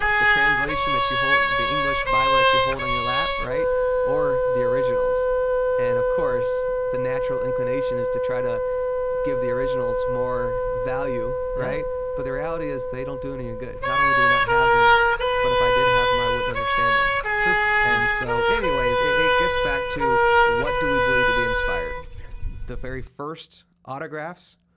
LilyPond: \new Staff \with { instrumentName = "oboe" } { \time 4/4 \tempo 4 = 87 gis'4 cis''2 c''4 | cis''4 b'2.~ | b'1~ | b'1~ |
b'1 | cis''4 ais'4 b'2 | cis''4 gis'4. ais'8 b'4~ | b'4 ais'4 b'2 | }